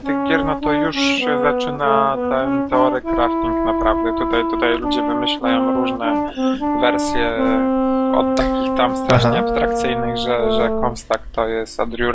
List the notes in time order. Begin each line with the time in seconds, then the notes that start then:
0.00 C#4
0.60 D4
0.91 C#4
1.18 B3
1.79 A3
2.11 B3
2.39 C#4
2.68 D4
3.00 E4
4.80 D4
5.39 C4
6.00 D4
6.34 C4
6.57 D4
7.33 C4
9.16 A#3
10.35 A3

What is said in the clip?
tych gier, no to już się zaczyna ten teory crafting naprawdę. Tutaj, tutaj ludzie wymyślają różne wersje od takich tam strasznie Aha. abstrakcyjnych, że, że Comstack to jest Andrew